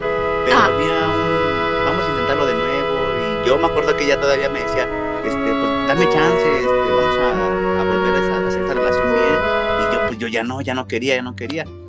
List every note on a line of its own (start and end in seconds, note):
0.00 4.54 E3
0.00 5.92 G#4
0.00 5.22 B4
0.00 5.93 E5
4.58 4.89 E4
4.89 5.22 D#4
5.22 5.92 C#4
5.22 6.61 C#5
5.92 6.59 A#3
5.92 9.41 F#4
5.92 6.27 F#5
6.27 6.62 E5
6.59 7.29 B3
6.59 7.32 B4
6.59 7.32 D#5
7.32 8.71 F#3
7.32 8.75 A#4
7.32 8.72 C#5
8.71 9.06 B3
8.71 10.10 B4
8.71 9.41 D#5
9.08 9.39 A#3
9.39 10.08 G#3
9.39 10.10 G#4
9.39 10.10 E5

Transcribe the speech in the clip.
Pero ah. había un, vamos a intentarlo de nuevo y yo me acuerdo que ella todavía me decía, este, pues dame chance, este, vamos a, volver a, hacer esta relación bien y yo pues yo ya no, ya no quería, ya no quería.